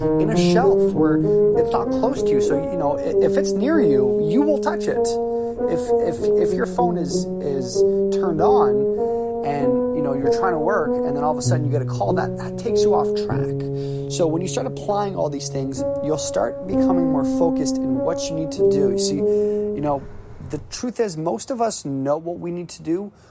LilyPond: \new Staff \with { instrumentName = "tuba" } { \time 4/4 \tempo 4 = 97 dis8 f8 g8 dis8 gis8 ais8 c'8 gis8 | cis'4 g4 gis2 | ais4 b8 ais8 gis8 fis8 f8 fis8~ | fis8 g4 gis4 ais4 b8~ |
b8 ais4 b4 b,4 fis8~ | fis8 gis4 cis2~ cis8~ | cis4. cis'4. c'4~ | c'4 cis'4 g4 gis4 | }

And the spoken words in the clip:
in a shelf where it's not close to you. So, you know, if it's near you, you will touch it. If if if your phone is is turned on, and you know you're trying to work and then all of a sudden you get a call that that takes you off track. So when you start applying all these things you'll start becoming more focused in what you need to do. You see you know the truth is most of us know what we need to do.